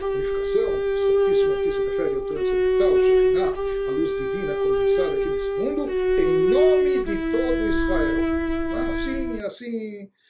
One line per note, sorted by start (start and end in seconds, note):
0.00 2.35 G4
2.35 3.53 F#4
3.55 5.87 G4
5.87 7.05 F#4
7.05 9.40 E4